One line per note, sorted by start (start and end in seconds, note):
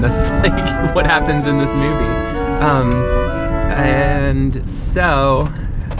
0.00 0.92 C#4
0.00 0.50 A4
0.00 0.96 E5
0.06 0.26 A3
0.26 0.49 G3
0.50 0.73 F#3
0.50 0.96 G4
0.73 0.95 E3
0.95 1.40 D3
0.95 1.42 D4
0.95 1.18 A4
0.95 1.41 F#5
1.18 1.41 B4
1.40 2.32 A3
1.40 2.33 E4
1.40 2.79 C#5
1.40 2.33 E5
2.32 2.78 A#3
2.32 2.79 C#4
2.32 2.80 F#5
2.79 3.25 B3
2.79 3.28 F#4
2.79 3.49 B4
2.79 3.27 D5
3.26 3.72 C#4
3.26 3.71 E4
3.26 3.73 E5
3.50 4.19 A4
3.71 3.92 D4
3.71 4.18 D4
3.71 4.20 F#5
3.92 4.15 C#4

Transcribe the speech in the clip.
That's like what happens in this movie. Um, and so